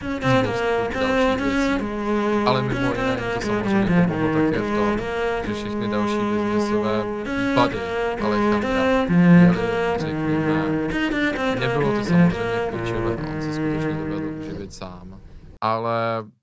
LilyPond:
\new Staff \with { instrumentName = "cello" } { \time 4/4 \tempo 4 = 132 cis'8 c'8 ais4 c'4 cis'4 | gis2 cis'8 c'8 ais8 gis8 | g8 f8 dis4 gis4 ais4 | gis1 |
cis'4 ais4 gis4 c'4 | f4 ais4 dis2 | dis'8 d'8 c'8 ais8 gis8 f8 ais4 | ais,4 dis2. | }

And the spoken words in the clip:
a hmm. spoustu dalších věcí. Ale mimo jiné jim to samozřejmě pomohlo také v tom, že všechny další biznesové výpady Alejandra měly, řekněme, nebylo to samozřejmě klíčové, on se skutečně dovedl uživit sám, ale